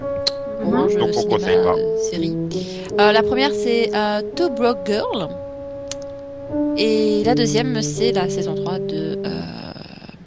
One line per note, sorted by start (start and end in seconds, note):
0.00 0.69 C#4
0.69 1.42 G#3
1.46 2.14 A3
2.14 2.50 E3
2.52 2.88 F#3
2.90 4.32 G#3
4.32 6.49 C#4
6.50 7.22 D4
7.23 7.95 D3
7.96 9.40 G3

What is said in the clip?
Mhm. Orange Donc, on Cinéma pas. euh, série. Euh, la première c'est euh, Two Broke Girl. Et la deuxième c'est la saison 3 de euh,